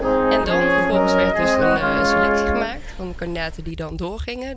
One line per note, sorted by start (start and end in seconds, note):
0.00 0.46 G#2
0.00 0.45 C4
0.00 0.47 D#4
0.00 0.44 G#4
0.44 0.90 F3
0.44 1.35 C#4
0.44 0.93 G#4
0.44 0.89 C#5
0.90 1.35 F#3
0.90 1.34 A#4
0.90 1.77 D#5
1.34 1.79 G#3
1.34 1.80 C4
1.34 1.56 G#4
1.59 1.80 F#4
1.77 2.68 C#3
1.77 2.71 G#3
1.77 2.69 F4
1.77 2.66 C#5